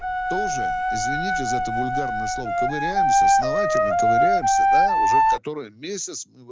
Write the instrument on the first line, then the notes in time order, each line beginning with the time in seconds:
flute
0.00 F#5
2.44 F5
2.68 G#5
2.94 G5
3.41 D#5
3.90 F5
4.41 G5
4.87 A5